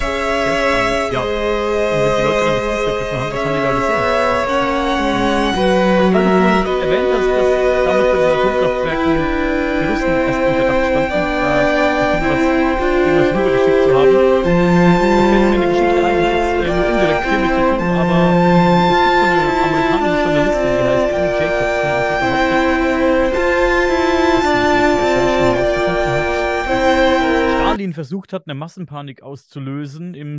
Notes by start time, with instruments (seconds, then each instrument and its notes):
0.00 cello C#4, viola G#4, violin C#5 E5
1.10 cello G#3, violin C5 D#5
3.31 cello C#4, violin C#5 E5
3.90 cello B3
4.43 cello A#3, viola C#4, violin F#5
4.97 cello G#3
5.54 cello F#3, viola F#4, violin B4
6.12 violin A#4 E5
6.64 cello B3, violin B4 D#5
8.88 cello E4, viola E4, violin G5
9.17 cello D4
10.00 cello C4, violin C5
11.09 cello B3, viola D4, violin D5
12.20 cello C4, viola E4, violin C5
12.79 cello D4, viola F4
13.33 cello E4, viola G4
13.91 cello C4
14.44 cello F3, viola F4, violin A5
15.00 cello G3
15.53 cello A3, violin F5
16.65 cello A#3, violin D5 G5
17.23 cello C4, viola E4, violin C5
17.78 cello F3, viola F4, violin A5
18.90 cello F4
19.45 cello E4
19.99 cello D4, violin D5
20.53 cello C4
21.11 cello A#3, violin G5
22.20 cello C4, viola E4, violin C5
23.33 viola F4, cello F4, violin A5
23.88 cello E4
24.42 cello D4, violin D5
25.01 cello C4
25.53 cello A#3, violin G5
26.65 cello C4, viola E4, violin C5
27.21 violin A#4